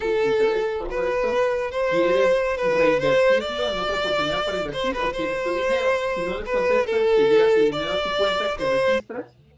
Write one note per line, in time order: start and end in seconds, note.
0.00 0.85 A4
0.90 1.71 B4
1.71 2.57 C5
2.57 2.99 B4
2.99 3.40 C5
3.40 4.69 D5
4.72 4.93 C5
4.93 5.12 B4
5.12 6.41 C5
6.45 6.86 B4
6.86 7.71 A4
7.71 8.57 D5
8.59 9.00 C5